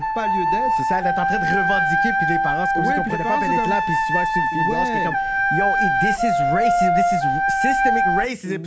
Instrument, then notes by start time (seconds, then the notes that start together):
flute
0.00 A5
1.01 G5
3.08 A5
5.13 G5
6.17 F5
7.20 G5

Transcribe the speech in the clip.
pas lieu d'être. C'est ça, elle est en train de revendiquer, puis les parents, c'est comme Oui, si ils comprenaient pas, puis elle est là, puis tu vois que c'est une fille blanche qui est comme Yo, it- this is racism, this is systemic racism.